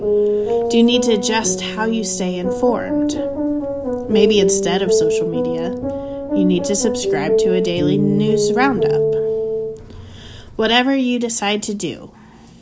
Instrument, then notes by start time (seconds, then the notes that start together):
tuba
0.00 G#3
0.45 A#3
0.92 B3
1.43 F#3
2.43 B3
2.65 C#4
2.87 D4
3.15 C#4
3.35 D4
3.59 C#4
3.84 B3
4.10 A3
4.36 G3
4.85 A3
5.32 B3
5.82 C#4
6.29 D4
6.57 C#4
6.80 B3
7.02 G3
7.26 A3
7.76 D3
8.25 G#3
8.76 A3